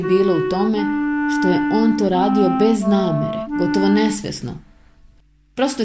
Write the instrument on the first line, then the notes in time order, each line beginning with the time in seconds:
clarinet
0.00 F#4
0.74 D4
2.10 C4
2.78 A3
3.47 D4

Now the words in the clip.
bilo u tome što je on to radio bez namere, gotovo nesvesno. Prosto